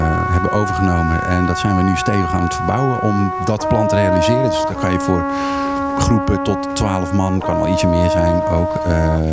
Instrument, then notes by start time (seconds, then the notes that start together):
trombone
0.00 F#4
3.59 D#4
4.73 C#4
7.43 D#4